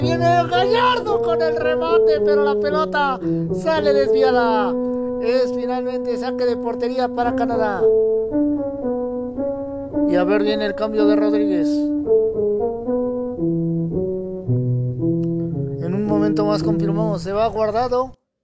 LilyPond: \new Staff \with { instrumentName = "tuba" } { \time 4/4 \tempo 4 = 112 b,4 b4 ais4 b8 a8 | gis4 fis4 e8 fis8 gis8 a8 | b1~ | b4. c'8 b8 a4 d'8 |
cis'8 b4 cis'4 d'4 cis'8~ | cis'8 d'2 a8 gis8 ais8 | b4 e4 fis4 b,4 | e4 cis4 dis4 e4 | }